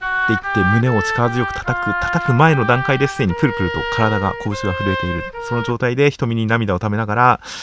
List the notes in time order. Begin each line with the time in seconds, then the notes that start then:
0.00 F#4
0.42 G4
0.84 A4
1.22 G4
1.64 F4
2.45 G4
3.27 A#4
4.50 C5
5.33 A#4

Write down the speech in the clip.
って言って胸を力強く叩く叩く前の段階ですでにプルプルと体が拳が震えているその状態で瞳に涙をためながら